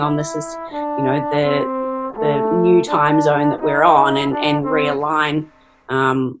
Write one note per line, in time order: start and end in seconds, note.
0.00 0.71 E4
0.71 1.42 D4
1.42 2.14 C4
2.15 2.86 A3
2.86 3.57 D4
3.58 4.29 D#4
4.31 4.62 D4
4.62 4.97 C4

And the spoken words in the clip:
on this is you know the the new time zone that we're on and and realign um,